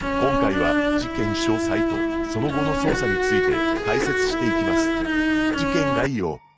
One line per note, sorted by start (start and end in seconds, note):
0.01 0.51 C#4
0.51 1.01 D4
1.01 2.50 E4
2.50 2.88 C#4
2.92 3.52 F#4
3.52 3.76 E4
3.76 4.01 G#4
4.05 4.29 F#4
4.29 5.05 E4
5.05 5.53 D#4
5.53 6.03 C#4